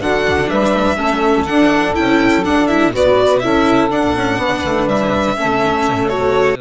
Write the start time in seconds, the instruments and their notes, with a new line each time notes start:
0.00 bassoon D3, viola D4, saxophone F#4, violin F#5
0.48 bassoon G3, saxophone B4, violin E5
0.97 bassoon A3, viola C#4, saxophone A4
1.45 viola D4, bassoon D4, violin F#5
1.94 bassoon C#4, viola E4, violin G5
2.44 viola D4, bassoon D4, violin F#5
2.67 viola E4, violin E5
2.92 bassoon B3, viola F#4, saxophone B4, violin D5
3.39 bassoon C#4, viola E4, saxophone A4, violin E5
3.89 bassoon D4, viola D4, violin F#5
4.16 bassoon C#4
4.37 bassoon B3, saxophone B4
4.65 bassoon A3
4.86 bassoon G3, violin E5
5.36 bassoon A3, viola C#4, saxophone A4
6.09 viola F#4, violin C#5